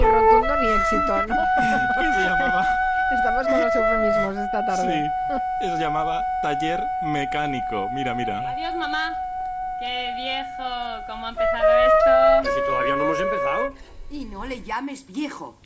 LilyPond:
\new Staff \with { instrumentName = "flute" } { \time 4/4 \tempo 4 = 140 a'4 e''2 fis''4~ | fis''1 | e''2 fis''2~ | fis''1~ |
fis''1~ | fis''1~ | fis''2~ fis''8 e''8 dis''4 | e''4 cis''2. | }